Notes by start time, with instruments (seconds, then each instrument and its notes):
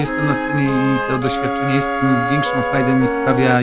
0.00 bassoon C4, clarinet D#4, oboe G#4, flute G#5
0.62 bassoon G#3, clarinet G#4, oboe C5
1.20 bassoon C#4, oboe C#5, flute F5
2.42 bassoon B3
2.97 bassoon A#3, clarinet C#4, flute F#5